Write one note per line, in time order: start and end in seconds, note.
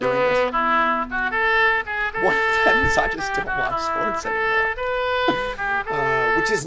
0.00 0.52 B3
0.52 1.05 E4
1.10 1.31 F#4
1.31 1.84 A4
1.86 2.12 G#4
2.13 3.17 A4
3.17 3.44 G4
3.46 3.69 F#4
3.69 4.22 E4
4.23 4.76 A4
4.76 5.56 B4
5.57 5.84 G4
5.85 6.62 A4